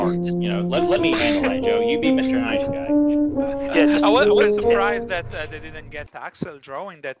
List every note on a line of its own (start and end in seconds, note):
0.00 0.75 F3
0.76 0.97 F4
0.98 1.19 E4
1.20 1.40 D4
1.40 1.61 C4
1.62 2.02 A#3
2.02 2.45 C4
2.49 2.86 C#4
2.86 3.29 D4
3.34 3.73 C#4
3.73 4.16 D4
4.19 4.62 G#3
4.63 5.06 A#3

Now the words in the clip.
part. Just, you know, let let me handle that, Joe. You be Mr. Nice Guy yeah, I was, I was surprised that uh, they didn't get Axel drawing that.